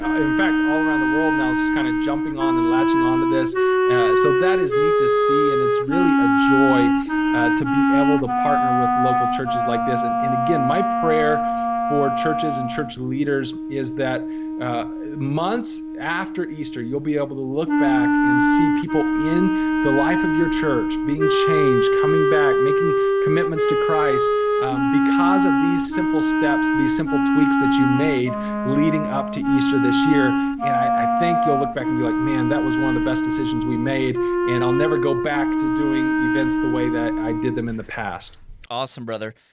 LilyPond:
\new Staff \with { instrumentName = "clarinet" } { \time 4/4 \tempo 4 = 51 dis'2 e'4 fis'4 | gis'4 cis'4 dis'8 cis'8 b4 | ais2. dis'4~ | dis'2. d'4 |
dis'2 g'2 | gis'4 cis'4 dis'4 cis'4 | gis4 cis'4 ais4 dis'4~ | dis'4 f'4 dis'2 | }